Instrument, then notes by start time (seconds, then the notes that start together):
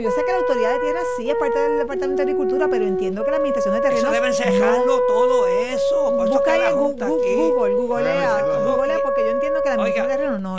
horn
0.03 B4
1.25 A#4
1.91 F#4
3.16 C#5
4.42 B4
5.69 C#5
6.98 B4
7.89 C#5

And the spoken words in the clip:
Yo sé que la autoridad de tierra sí es parte del Departamento de Agricultura, pero entiendo que la administración de terrenos. Eso deben cerrarlo todo eso. Busca ahí en Google, Googlea, Googlea, porque yo entiendo que la administración de terrenos no